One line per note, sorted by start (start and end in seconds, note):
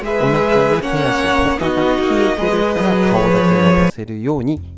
0.00 0.78 G#3
0.00 0.81 G#4
0.00 0.81 E5
0.06 0.81 B4
0.81 1.59 A#3
0.81 1.58 C#4
0.81 1.59 C#5
0.81 1.59 F#5
1.58 1.98 B3
1.58 2.36 D#4
1.58 2.38 F#4
1.58 3.14 D#5
1.99 2.37 A#3
2.37 2.75 G#3
2.37 3.90 G#4
2.37 3.90 B4
2.78 3.15 F#3
3.14 3.90 F3
3.14 3.90 C#5